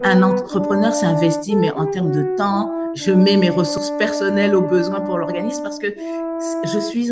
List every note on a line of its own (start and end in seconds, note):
0.00 0.47 B3
0.50 1.48 D4
1.48 1.73 A4
1.75 1.97 G4
1.97 2.47 F#4
2.50 2.99 E4
2.99 5.96 D4
5.96 6.94 E4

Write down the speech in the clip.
un entrepreneur s'investit, mais en termes de temps, je mets mes ressources personnelles au besoin pour l'organisme parce que je suis